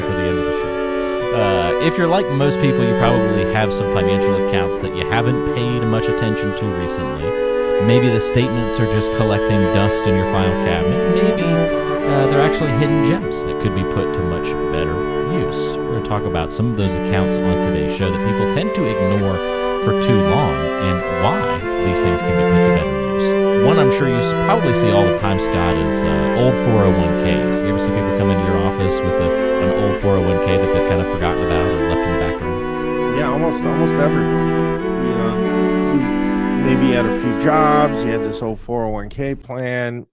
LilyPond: <<
  \new Staff \with { instrumentName = "violin" } { \time 4/4 \tempo 4 = 50 d''2 cis''4 b'4 | a'2 b'4 cis''4~ | cis''4 d''4 e''4 d''4~ | d''1~ |
d''4 e''4 f''4 d''4 | e''8 d''8 c''2 b'4 | c''4 b'4 a'4 b'4 | g'4 fis'4 e'2 | }
  \new Staff \with { instrumentName = "violin" } { \time 4/4 a'4 b'4 a'4 g'4 | fis'2 gis'4 a'4~ | a'4. g'16 fis'16 g'8 e'8 fis'4~ | fis'2 a'4 b'8 c''8 |
d''4. c''16 b'16 c''4. b'8~ | b'4 a'2~ a'8 g'8~ | g'8 fis'8 g'4 fis'8 e'8 fis'4 | e'4. d'4 cis'16 b16 cis'4 | }
  \new Staff \with { instrumentName = "viola" } { \time 4/4 fis'2~ fis'8 e'8 d'4~ | d'2. e'4~ | e'4 a8 d'4 cis'8 a4~ | a2 d'4 g'4~ |
g'2 f'8 a'8 g'4~ | g'8 f'8 e'4 d'2 | c'4 d'4 dis'8 e'8 b4~ | b4 a4 b4 a4 | }
  \new Staff \with { instrumentName = "cello" } { \time 4/4 d'8 cis'8 b4 fis4 g4 | d4 d'8 c'8 b4 a4~ | a8 g8 fis8 e16 d16 a8 a,8 d4~ | d2 fis4 g8 a8 |
b8 g8 c'8 b8 a8 f8 g4 | e4 a8 g8 fis4 g4 | a4 b4 c'4 dis4 | e4 fis4 g4 a4 | }
>>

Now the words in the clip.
that for the end of the show. Uh, if you're like most people, you probably have some financial accounts that you haven't paid much attention to recently. Maybe the statements are just collecting dust in your file cabinet. Maybe uh, they're actually hidden gems that could be put to much better use. We're going to talk about some of those accounts on today's show that people tend to ignore for too long and why these things can be put to better use. One I'm sure you probably see all the time, Scott, is uh, old 401ks. You ever see people come into your office with a, an old 401k that they've kind of forgotten about or left in the background? Yeah, almost almost everybody. You know, you maybe had a few jobs, you had this old 401k plan.